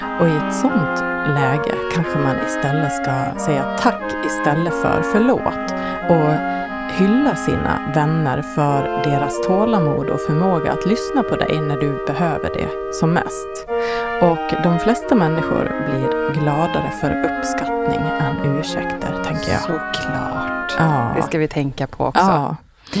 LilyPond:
<<
  \new Staff \with { instrumentName = "flute" } { \time 4/4 \tempo 4 = 90 gis'2 cis''4 dis''4 | f''4 dis''4 c''4 cis''4 | dis''4 f''4 dis''2~ | dis''4 f''4 d''4 dis''4~ |
dis''1~ | dis''8 f''4 g''8 f''8 dis''4.~ | dis''8 gis''4 f''2 dis''8 | gis''8 dis''2~ dis''8 cis''4 | }
  \new Staff \with { instrumentName = "oboe" } { \time 4/4 dis'4 f'4. ais'8 gis'4~ | gis'4 ais'4 gis'4 f'4 | gis'1~ | gis'4 c''4 ais'2~ |
ais'1~ | ais'8 d''4 dis''4 ais'4 gis'8 | ais'8 c''4 gis'4 ais'4. | gis'8 ais'8 gis'8 fis'4 f'4. | }
  \new Staff \with { instrumentName = "clarinet" } { \time 4/4 c'2 ais8 fis'8 f'8 dis'8 | cis'8 c'8 ais4 dis'4 cis'4 | c'4 cis'4 c'2~ | c'4 f'2 g'4~ |
g'1~ | g'8 ais'4. gis'8 fis'8 f'8 dis'8~ | dis'4. cis'2~ cis'8~ | cis'2 c'4 gis4 | }
  \new Staff \with { instrumentName = "bassoon" } { \time 4/4 gis8 g8 f4 ais4 c'4 | cis'4 g4 gis4 ais4 | gis8 fis8 f8 fis8 gis2~ | gis4 a4 ais4 dis4~ |
dis1~ | dis8 ais4 dis'4. cis'8 c'8 | ais8 gis4 cis'8 c'8 ais8 gis8 fis8 | f8 fis8 gis4 gis,4 cis4 | }
>>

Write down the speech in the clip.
Och i ett sånt läge kanske man istället ska säga tack istället för förlåt. Och hylla sina vänner för deras tålamod och förmåga att lyssna på dig när du behöver det som mest. Och de flesta människor blir gladare för uppskattning än ursäkter, tänker jag. Såklart. Ja. Det ska vi tänka på också. Ja.